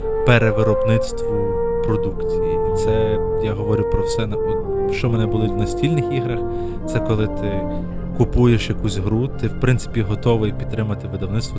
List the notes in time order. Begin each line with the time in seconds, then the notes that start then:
0.00 A4
0.38 C5
1.09 A#4
2.14 A4
3.56 A#4
4.30 A4
4.64 G4
5.02 F4
6.80 D#4
7.15 D4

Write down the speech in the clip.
перевиробництву продукції. І це я говорю про все, що мене болить в настільних іграх. Це коли ти купуєш якусь гру, ти в принципі готовий підтримати видавництво.